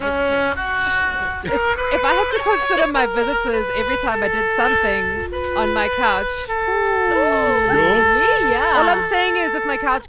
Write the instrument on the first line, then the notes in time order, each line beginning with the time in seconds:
oboe
0.00 C#4
0.55 F#4
1.47 A#4
1.76 B4
2.34 C#5
2.94 A#4
3.51 B4
4.10 A4
5.32 B4
6.48 A4